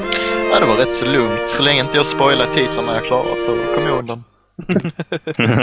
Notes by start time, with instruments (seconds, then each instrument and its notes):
0.00 cello A3, viola F4, violin C5 F5
0.43 violin D#5
0.81 cello A#3, violin A#4 D5
1.63 cello D#3, viola G4, violin D#5
3.21 cello A#3, viola F4, violin D5
3.64 violin G#4